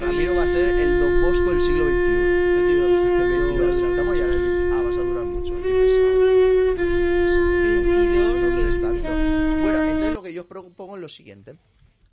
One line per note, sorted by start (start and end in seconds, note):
0.00 5.61 F4
5.61 6.75 F#4
6.77 9.02 F4
9.02 10.15 D#4